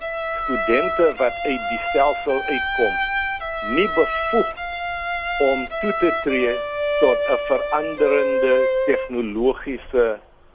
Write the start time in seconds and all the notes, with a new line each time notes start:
0.00 E5
1.16 F5
2.28 G5
3.40 E5
4.56 F5
5.70 E5
6.27 D5
7.97 C5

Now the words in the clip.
studente wat uit die stelsel uitkom nie bevoeg om toe te tree tot 'n veranderende tegnologiese